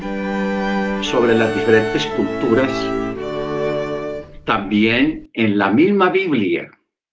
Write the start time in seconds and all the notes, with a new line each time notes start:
0.00 G3 D4 B4 G5
1.05 A3 A4 F#5
2.10 A2 C#4 E5
2.63 G4
3.15 D3 A3 F#4 D5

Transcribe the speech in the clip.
sobre las diferentes culturas, también en la misma Biblia,